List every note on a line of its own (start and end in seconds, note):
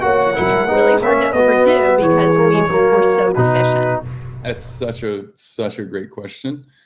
0.00 0.36 A#3
0.00 0.34 F#4
0.00 0.36 C#5
0.00 1.00 F#5
0.35 0.69 F#3
0.35 0.67 E4
0.35 0.68 A#4
0.67 1.03 G#3
0.67 1.00 D#4
0.67 1.00 B4
1.00 1.32 A#3
1.00 1.34 C#4
1.00 1.34 C#5
1.00 1.32 E5
1.32 1.99 B3
1.32 2.34 B3
1.32 2.01 F#4
1.32 1.66 D#5
1.66 1.99 E5
2.00 2.66 E3
2.00 2.68 G#4
2.00 3.34 C#5
2.35 2.51 A#3
2.51 2.68 G#3
2.68 3.35 F#3
2.68 3.35 A#3
2.68 4.03 F#4
3.34 4.03 B2
3.34 4.04 D#4
3.34 4.00 B4